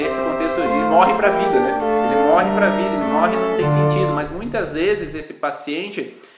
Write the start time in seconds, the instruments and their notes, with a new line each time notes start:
0.00 double bass C4, trombone G4, violin C5, flute E5
0.57 trombone F4, flute F5
0.64 double bass A3
1.20 double bass A#3, trombone E4, violin G4, flute G5
1.50 trombone D4
1.79 double bass A3, violin A4, flute F5
2.39 double bass G3, violin A#4, flute E5
3.00 double bass A3, violin A4
3.29 trombone C#4
3.60 double bass D3, trombone F4, flute D5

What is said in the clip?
Esse contexto, ele morre para a vida, né? Ele morre para a vida, ele morre não tem sentido, mas muitas vezes esse paciente,